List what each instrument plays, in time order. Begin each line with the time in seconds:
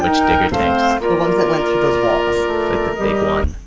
0.00 clarinet D#4, bassoon D#4, oboe A#4, flute G5
0.50 bassoon A3, clarinet C4, oboe C5, flute F5
0.99 bassoon A#3, clarinet F4, oboe A#4, flute D5
2.47 bassoon A3
2.94 bassoon G3, clarinet G4, flute D#5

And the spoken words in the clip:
Which digger tanks? The ones that went through those walls. Like the big one.